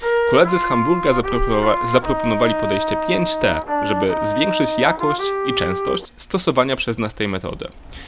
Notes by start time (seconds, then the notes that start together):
0.02 A#4
0.43 F4
1.23 G4
1.62 F4
2.03 D#4
3.67 D4
4.08 D#4
4.99 F4
5.19 G4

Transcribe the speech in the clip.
Koledzy z Hamburga zaproponowali podejście 5T, żeby zwiększyć jakość i częstość stosowania przez nas tej metody.